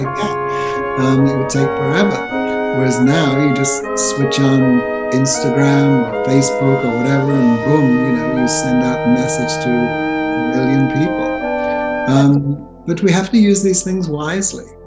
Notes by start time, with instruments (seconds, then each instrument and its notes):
0.00 tuba C#3, trombone F4, horn G#4, trumpet C#5
0.75 tuba C#4
1.15 tuba B3, trombone D#4
1.52 tuba A#3, trombone C#4, horn A#4, trumpet F#5
2.29 tuba C4, trombone D#4, horn G#4
3.05 tuba C#4, trombone C#4, trumpet F5
3.81 tuba G#3, trombone C4, trumpet D#5
4.19 tuba A#3, trombone C#4
4.58 tuba B3, trombone D#4
5.34 tuba A#3, horn A#4, trumpet F#5
6.08 tuba G#3, horn B4, trumpet F5
6.84 tuba A#3, trombone D4, horn A#4
7.26 trumpet D#5
7.60 tuba D#3, trombone D#4
8.35 trumpet G5
9.90 tuba D#4
11.03 horn C5
11.39 tuba B3, trombone D4, horn D5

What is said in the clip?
like that. Um, it would take forever. Whereas now you just switch on instagram or facebook or whatever and boom you know you send out a message to a million people. Um, but we have to use these things wisely